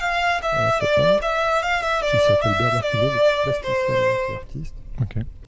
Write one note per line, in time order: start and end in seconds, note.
0.00 0.40 F5
0.42 0.80 E5
0.80 1.20 D5
1.22 1.62 E5
1.62 1.82 F5
1.82 2.02 E5
2.02 2.41 D5
2.41 2.81 E5
2.82 3.62 D5
3.62 4.43 C5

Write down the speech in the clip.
un, copain qui s'appelle Bernard Quignot mais qui est plasticien maintenant, qui est artiste, Ok.